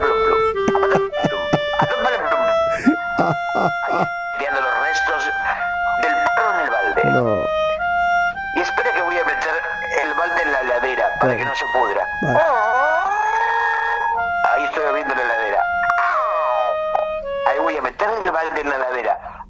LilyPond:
\new Staff \with { instrumentName = "clarinet" } { \time 4/4 \tempo 4 = 108 a'4 g'4 d''2 | e''4 f''2. | g''2 f''2 | g''8 f''8 dis''4 f''4 g''4~ |
g''4 gis''2.~ | gis''8 ais''4 gis''4 fis''4 gis''8~ | gis''4. f''4 dis''8 gis''4 | f''4 dis''2 cis''4 | }